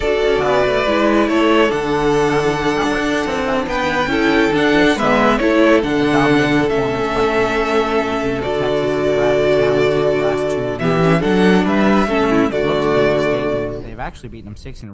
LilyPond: <<
  \new Staff \with { instrumentName = "violin" } { \time 4/4 \tempo 4 = 139 d''2. cis''4 | fis''1~ | fis''8 g''2 fis''4 e''8~ | e''8 cis''4 fis''2 e''8~ |
e''2.~ e''8 d''8~ | d''1~ | d''4 e''4 fis''4 e''4~ | e''4 d''2. | }
  \new Staff \with { instrumentName = "violin" } { \time 4/4 a'4 b'2 a'4~ | a'1~ | a'8 b'4 a'2 b'8~ | b'8 a'2.~ a'8~ |
a'1~ | a'1~ | a'4 g'4 a'4 b'4 | a'8 e'8 fis'2. | }
  \new Staff \with { instrumentName = "viola" } { \time 4/4 fis'2 e'2 | d'1~ | d'4. e'4 d'4 b8~ | b8 e'4 d'2 cis'8~ |
cis'2.~ cis'8 fis'8~ | fis'1~ | fis'4 b8 cis'8 d'2 | cis'4 a2. | }
  \new Staff \with { instrumentName = "cello" } { \time 4/4 d'8 cis'8 b8 a8 gis4 a4 | d2~ d8 d'4 c'8~ | c'8 b4 cis'4 d'4 gis8~ | gis8 a4 d2 a8~ |
a2.~ a8 d8~ | d1~ | d4 e4 fis4 g4 | a4 d2. | }
>>